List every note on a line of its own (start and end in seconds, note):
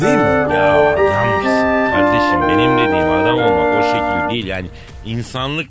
0.00 0.23 D4
0.00 0.46 A4
0.00 1.43 D5
0.00 0.48 F#5
0.23 0.48 C4
0.46 0.72 A#3
0.46 0.95 D4
0.46 0.95 G5
0.72 0.96 A3
0.95 1.42 G3
0.95 1.91 G4
0.95 1.44 A#5
1.42 1.90 C4
1.42 1.90 D#5
1.42 2.40 A5
1.90 2.41 D4
1.90 2.88 F4
1.90 2.27 D5
2.29 2.40 C5
2.40 3.39 D#4
2.40 4.33 A#4
2.40 3.36 G5
2.91 3.39 D#4
3.36 4.36 A#3
3.36 4.37 D4
3.36 4.33 F5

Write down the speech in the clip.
değil mi? Ya adamsın. Kardeşim benim dediğim adam olmak o şekil değil. Yani insanlık